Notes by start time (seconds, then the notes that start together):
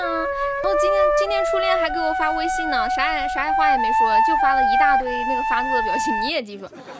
0.00 C#5
0.61 D5
1.25 E5
1.87 F#5
3.45 G5
3.76 A5
4.38 G5
5.04 A5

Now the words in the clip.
然后今天今天初恋还给我发微信呢，啥也啥也话也没说，就发了一大堆那个发怒的表情。你也记住，